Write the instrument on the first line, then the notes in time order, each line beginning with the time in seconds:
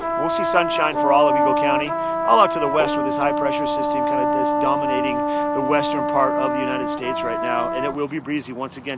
trombone
0.00 E4
0.93 D4
1.85 E4
2.82 D4
7.01 E4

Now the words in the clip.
We'll see sunshine for all of Eagle County, all out to the west with this high pressure system kind of just dominating the western part of the United States right now. And it will be breezy once again.